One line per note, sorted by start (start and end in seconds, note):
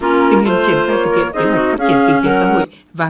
0.00 0.44 A#3
0.00 0.42 C#4
0.00 0.45 F4
0.00 0.44 A#4
0.42 0.87 A3
0.42 1.31 F4
0.42 0.89 C5
0.42 1.09 C5
0.87 1.31 A#3
0.87 1.32 C#5
1.09 1.31 A#4
1.32 1.76 C4
1.32 1.78 D#4
1.32 1.54 G#4
1.32 1.77 D#5
1.54 1.76 F#4
1.76 2.20 C#4
1.76 2.64 C#4
1.76 2.22 G#4
1.76 2.22 F5
2.23 2.64 F#3
2.23 2.64 A#4
2.23 2.64 F#5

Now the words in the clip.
tình hình triển khai thực hiện kế hoạch phát triển kinh tế xã hội và